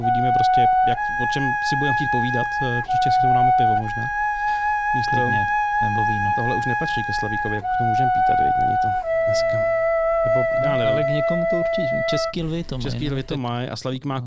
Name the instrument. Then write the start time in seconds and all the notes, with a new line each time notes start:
flute
0.00 F#5
0.94 G#5
2.86 F#5
3.79 G#5
7.61 F#5
9.02 E5